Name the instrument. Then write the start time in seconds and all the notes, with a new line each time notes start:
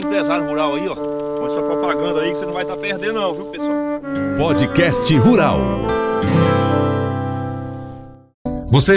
bassoon
0.00 D4
0.94 D3
3.56 D4
4.01 C#4
4.45 D4
4.67 C#4
4.88 B3
5.11 A3
5.34 G3
5.81 A3
6.25 A2
6.66 D3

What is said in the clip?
empresário rural aí, ó, põe sua propaganda aí que você não vai estar tá perdendo não, viu pessoal? Podcast Rural. Você